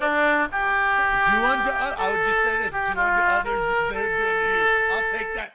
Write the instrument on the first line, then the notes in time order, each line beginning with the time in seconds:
oboe
0.00 D4
0.51 G4
1.97 A4
2.72 G4
2.95 F4
3.44 A#4
3.93 A4